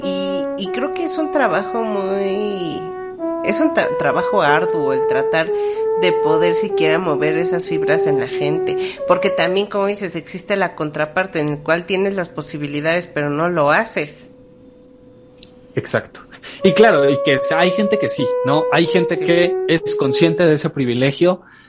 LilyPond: \new Staff \with { instrumentName = "horn" } { \time 4/4 \tempo 4 = 94 cis'4 fis'2.~ | fis'4 e'4 b'4 a'4~ | a'8 gis'8 a'4. g'8 fis'4 | g'4 fis'4 cis''4 b'4~ |
b'1~ | b'1~ | b'2 cis''2~ | cis''8 b'4 ais'8 fis'4 gis'4 | }